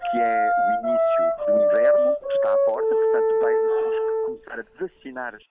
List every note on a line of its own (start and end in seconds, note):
0.00 0.83 F5
0.83 1.38 E5
1.38 2.21 D5
2.22 2.75 C#5
2.75 4.40 A4